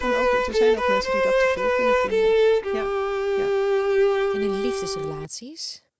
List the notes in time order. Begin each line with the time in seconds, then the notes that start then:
0.00 B4
0.52 A4
0.77 B4
1.03 C5
1.56 B4
2.10 A4
2.63 G4